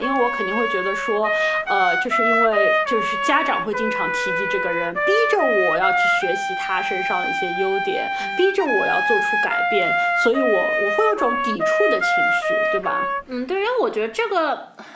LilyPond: \new Staff \with { instrumentName = "trumpet" } { \time 4/4 \tempo 4 = 145 cis''2. dis''4 | fis''4 e''4 dis''4 cis''4~ | cis''4 b'2. | d''4 dis''4 f''4 g''4~ |
g''1~ | g''8. ais''16 gis''2 f''4~ | f''4 dis''2 cis''4 | dis''4 f''4 dis''4 cis''4 | }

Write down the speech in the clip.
因为我肯定会觉得说，呃，就是因为就是家长会经常提及这个人，逼着我要去学习他身上的一些优点，逼着我要做出改变，所以我我会有种抵触的情绪，对吧？嗯，对，因为我觉得这个。